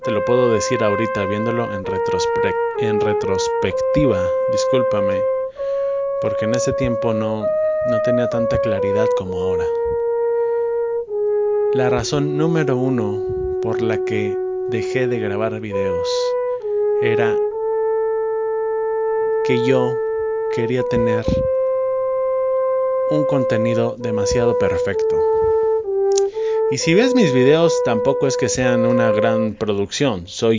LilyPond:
\new Staff \with { instrumentName = "horn" } { \time 4/4 \tempo 4 = 65 c''2 ais'4 gis'8 ais'8 | c''2 cis''2 | dis''4 cis''8 b'8 ais'2 | gis'4 fis'2.~ |
fis'4 b'4 gis'4 a'4~ | a'2~ a'8 b'8 c''4~ | c''2 b'4 a'4 | g'8 a'8 b'2 c''4 | }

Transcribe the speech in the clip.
te lo puedo decir ahorita viéndolo en, en retrospectiva, discúlpame, porque en ese tiempo no, no tenía tanta claridad como ahora. La razón número uno por la que dejé de grabar videos era que yo quería tener un contenido demasiado perfecto. Y si ves mis videos, tampoco es que sean una gran producción. Soy